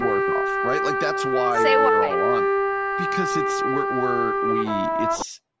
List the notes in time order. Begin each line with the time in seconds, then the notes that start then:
0.00 G4
1.54 A4
2.09 G4
4.66 E4